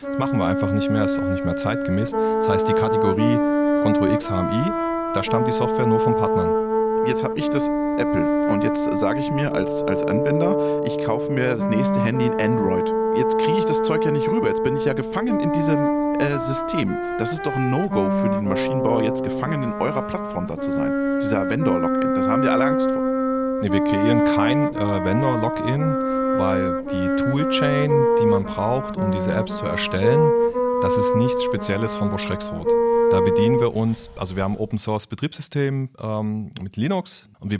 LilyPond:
\new Staff \with { instrumentName = "bassoon" } { \time 4/4 \tempo 4 = 57 cis'2 a4 d'4 | e'4 a2 d'4~ | d'4 d2 g8 a8~ | a2~ a8 d'4 e'8 |
f'8 g'8 g8 c4 gis4 cis'8~ | cis'8 c'2 d'4 dis'8~ | dis'8 c'4 cis'8 c'8 ais8 gis8 fis8 | gis8 ais8 b4 gis4 ais4 | }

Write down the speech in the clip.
Das machen wir einfach nicht mehr, ist auch nicht mehr zeitgemäß. Das heißt, die Kategorie Control X HMI, da stammt die Software nur von Partnern. Jetzt habe ich das Apple und jetzt sage ich mir als, als Anwender, ich kaufe mir das nächste Handy in Android. Jetzt kriege ich das Zeug ja nicht rüber. Jetzt bin ich ja gefangen in diesem äh, System. Das ist doch ein No-Go für den Maschinenbauer, jetzt gefangen in eurer Plattform da zu sein. Dieser Vendor-Login. Das haben die alle Angst vor. Nee, wir kreieren kein äh, Vendor-Login, weil die Toolchain, die man braucht, um diese Apps zu erstellen, das ist nichts Spezielles von Bosch Rexroth. Da bedienen wir uns, also wir haben Open Source Betriebssystem ähm, mit Linux und wir